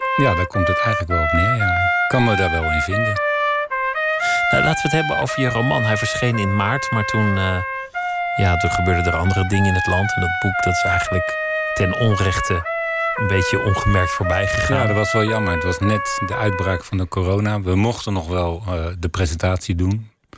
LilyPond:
\new Staff \with { instrumentName = "trumpet" } { \time 4/4 \tempo 4 = 114 c''4 d''4 e''4 f''4 | g''4 f''8 dis''8 d''4 c''8 dis''8 | f''4 g''4 dis''2 | c''2. f''4~ |
f''4. fis''8 gis''4 fis''4 | f''4 dis''2 cis''4 | e''4 b'4 cis''4 dis''4 | e''4 b'4 cis''4 b'4 | }